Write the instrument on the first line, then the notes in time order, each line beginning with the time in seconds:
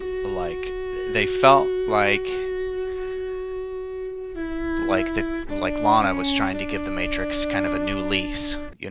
viola
0.00 F#4
4.35 E4
5.48 D4
6.00 C#4
6.53 D4